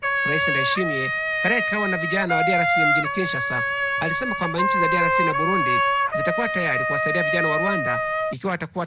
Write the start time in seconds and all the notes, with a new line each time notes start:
0.02 C#5
0.75 D#5
2.28 F5
3.04 C#5
4.57 C5
5.32 C#5
6.11 D#5